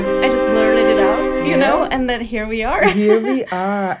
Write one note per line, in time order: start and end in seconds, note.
0.00 1.91 C4
0.00 1.93 D#4
0.00 1.91 G4
0.00 1.88 C5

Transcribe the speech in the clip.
I just blurted it out, you know, and then here we are. Here we are.